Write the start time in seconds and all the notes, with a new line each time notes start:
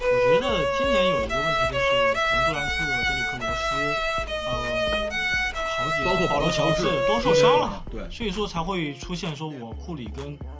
0.00 B4
0.41 C#5
1.29 E5
1.72 C#5
2.14 E5
2.53 F#5
3.40 E5
4.27 D#5
5.10 F#5
5.54 E5
6.39 D#5
6.82 C#5
7.22 B4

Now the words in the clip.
我觉得今年有一个问题就是，可能杜兰特、德里克罗斯，呃，好几个包括保罗乔治都受伤了，对，所以说才会出现说我库里跟。